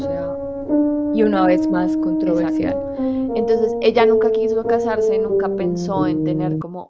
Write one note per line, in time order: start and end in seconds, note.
0.00 0.66 C#4
0.68 1.31 D4
1.31 2.63 D#4
2.65 2.96 C#4
2.96 3.28 C4
3.28 3.94 A#3
3.97 4.63 A3
4.64 4.94 A#3
4.94 5.27 A3
5.28 5.59 G3
5.59 5.92 F3
5.95 6.61 D#3